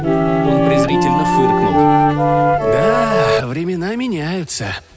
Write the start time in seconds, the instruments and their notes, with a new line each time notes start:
0.00 tuba E3, viola C#4, saxophone G4, flute E5
0.46 flute D5
0.86 tuba F3, viola D4, saxophone F4, flute A5
1.30 saxophone G4
1.70 tuba D3, saxophone A4, flute G5
2.15 saxophone B4, flute F5
2.57 tuba A3, viola A4, saxophone C#5, flute E5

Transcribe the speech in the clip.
Он презрительно фыркнул. «Да, времена меняются»,—